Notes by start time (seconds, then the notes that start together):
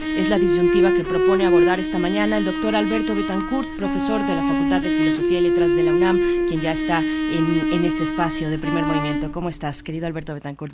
0.00 D#4
0.34 F4
1.05 F#4
1.40 F4
1.73 D#4
3.81 C#4
4.82 D#4
5.18 F4
6.55 D#4
8.62 D4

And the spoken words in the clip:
Es la disyuntiva que propone abordar esta mañana el doctor Alberto Betancourt, profesor de la Facultad de Filosofía y Letras de la UNAM, quien ya está en, en este espacio de primer movimiento. ¿Cómo estás, querido Alberto Betancourt?